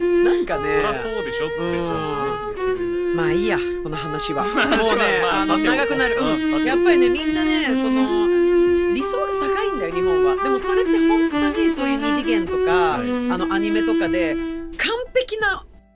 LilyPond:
\new Staff \with { instrumentName = "viola" } { \time 4/4 \tempo 4 = 130 f'4 gis'4 ais'2 | gis'4. fis'8 f'2~ | f'8 gis'2 ais'4 dis'8~ | dis'8 ais'4 dis'4 f'4 dis'8~ |
dis'8 c'4 f'2 g'8~ | g'4. fis'4 g'8 fis'8 e'8~ | e'8 d'8 e'8 cis'8 d'8 e'8 fis'4 | b4 e'2. | }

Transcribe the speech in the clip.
なんかねそりゃそうでしょってちゃんとね言ってくれる。まあいいやこの話は。もう話ね、あのはまあさておこう長くなる、うん。やっぱりねみんなねその理想が高いんだよ日本は。でもそれって本当にそういう二次元とか、はい。あのアニメとかで完璧な